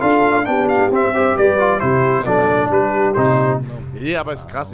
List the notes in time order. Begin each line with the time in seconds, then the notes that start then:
0.00 D4 F4 A4 F5
0.45 B3 D4 G4 G5
0.68 F5
0.90 C4 E5
1.13 G4 C5
1.36 G3 B4 D5
1.58 F4
1.79 C3 E4 G4 C5
2.25 F#3 D4 A4 D5
2.70 G3 G4 B4
3.13 C3 D#4 C5